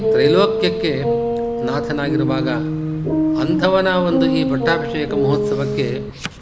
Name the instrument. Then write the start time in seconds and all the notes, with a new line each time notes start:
tuba
0.00 A3
1.01 A#3
2.02 D#3
3.07 D#4
3.57 C#4
4.11 C4
4.59 A#3
5.08 G#3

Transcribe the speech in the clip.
ತ್ರೈಲೋಕ್ಯಕ್ಕೆ ನಾಥನಾಗಿರುವಾಗ ಅಂಥವನ ಒಂದು ಈ ಪಟ್ಟಾಭಿಷೇಕ ಮಹೋತ್ಸವಕ್ಕೆ